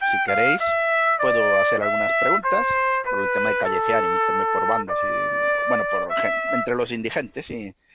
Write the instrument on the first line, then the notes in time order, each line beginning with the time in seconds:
trumpet
0.00 G5
0.27 F5
0.59 E5
1.18 D5
1.81 E5
2.43 C5
3.05 B4
3.64 A4
4.88 D5
6.09 E5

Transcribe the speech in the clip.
Si queréis, puedo hacer algunas preguntas por el tema de callejear y meterme por bandas y bueno, por entre los indigentes y